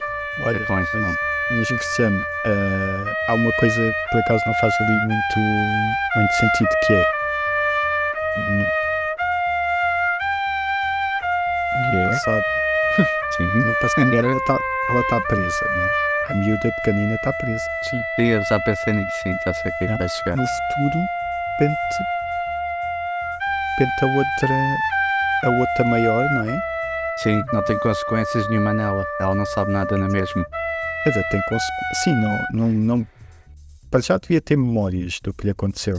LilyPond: \new Staff \with { instrumentName = "trumpet" } { \time 4/4 \tempo 4 = 59 d''2. dis''4 | f''4 g''4 f''8 dis''8 d''4 | dis''4 f''4 g''4 f''4 | dis''4 d''4 c''4 d''4 |
e''1 | f''2. g''4 | a''8 g''8 f''4 e''4 d''4~ | d''2 e''4 fis''4 | }